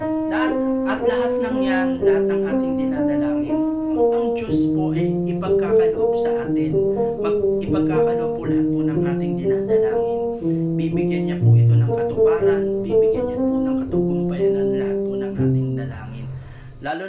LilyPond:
\new Staff \with { instrumentName = "tuba" } { \time 4/4 \tempo 4 = 121 dis'4 c'4 b4 c'4 | g4 c'4 d'4 dis'4 | ais4 dis4 f4 g8 a8 | ais4 dis8 g8 ais8 gis8 g8 dis8 |
ais4 dis4 f4 g8 a8 | ais4 e4 f4 ais,4 | ais8 a8 g4 a8 b8 c'4 | f4 g2 c4 | }